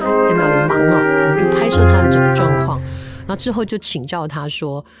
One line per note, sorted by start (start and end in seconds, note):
0.00 0.70 G#3
0.00 0.33 C4
0.00 0.34 D#4
0.00 0.69 C5
0.36 0.69 D4
0.36 0.68 F4
0.68 1.37 D#3
0.68 1.02 D#4
0.68 1.68 G4
0.68 1.35 A#4
1.02 1.33 C#4
1.33 1.71 F3
1.33 2.66 C4
1.33 2.02 G#4
1.71 2.01 F2
1.71 2.37 F4
2.01 2.68 C3
2.01 2.69 G4
2.37 2.70 E4